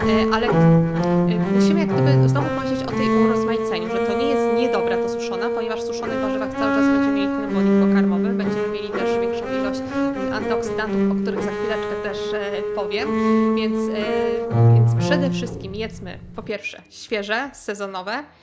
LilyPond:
\new Staff \with { instrumentName = "double bass" } { \time 4/4 \tempo 4 = 124 a4 e4 f4 g4 | c4 c'4 a2 | ais1~ | ais8 c'4 cis'2 g8~ |
g4. gis4 ais4 c'8~ | c'8 cis'8 c'8 ais8 gis8 g4 gis8~ | gis2. a4~ | a4 ais4 ais,4 f4 | }